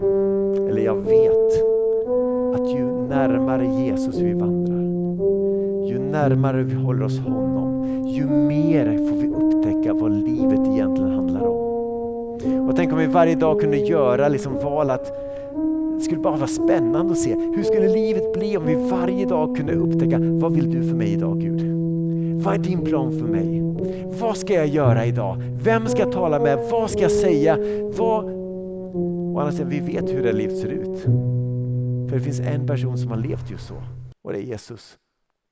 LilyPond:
\new Staff \with { instrumentName = "tuba" } { \time 4/4 \tempo 4 = 58 g4 a4 b4 c'4 | f4 g4 c4 c'4 | d'4 dis'4 c'4 ais4 | c'4 gis4 cis'4 dis'4 |
e'4 a4 b4 e4~ | e2 dis8 e8 fis4 | b,4 b8 ais8 gis4 fis4 | f4 fis4 b,2 | }